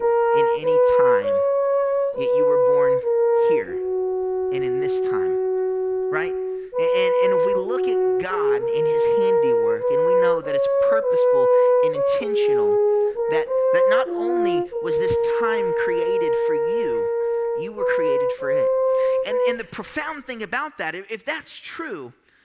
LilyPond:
\new Staff \with { instrumentName = "horn" } { \time 4/4 \tempo 4 = 98 ais'4 b'4 cis''4. b'8~ | b'4 ais'4 fis'2~ | fis'2. b'4~ | b'8 fis'4 gis'8 ais'2 |
b'4 cis''4 b'4. cis''8 | gis'4. ais'8 c''4 f'4 | ais'1~ | ais'4 b'4 c''4. b'8 | }